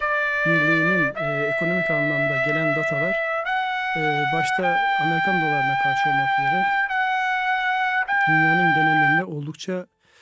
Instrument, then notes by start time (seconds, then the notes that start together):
trumpet
0.00 D5
1.15 E5
3.45 F#5
4.62 G5
6.89 F#5
8.07 G5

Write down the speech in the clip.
Birliği'nin e, ekonomik anlamda gelen datalar e, başta Amerikan dolarına karşı olmak üzere dünyanın genelinde oldukça